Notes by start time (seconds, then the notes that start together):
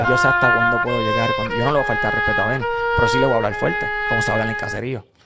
0.02 F4
0.86 C5
1.49 A#4
1.75 G#4
2.60 A#4
3.49 G#4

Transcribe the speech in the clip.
Ya. Yo sé hasta cuándo puedo llegar. Cuando... Yo no le voy a faltar respeto a Benny, pero sí le voy a hablar fuerte, como se habla en el caserío.